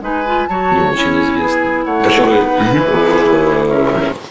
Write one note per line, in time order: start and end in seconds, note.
0.00 0.46 G#3
0.00 0.23 D#4
0.00 0.49 B4
0.00 0.47 G#5
0.26 0.49 F4
0.47 0.93 F#3
0.47 0.94 F#4
0.47 1.38 C#5
0.47 0.92 A5
0.93 1.39 C#4
0.93 2.29 E4
0.93 1.84 G#5
1.38 1.85 B3
1.38 1.84 G#4
1.84 2.28 A3
1.84 2.29 C#5
1.84 2.73 F#5
2.28 2.74 B3
2.28 2.75 D#4
2.28 3.66 B4
2.73 3.19 E3
2.73 4.12 E4
2.73 3.64 G#5
3.19 3.65 E4
3.67 4.12 C#4
3.67 4.12 A#4
3.67 4.12 E5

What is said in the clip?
не очень известные, которые э,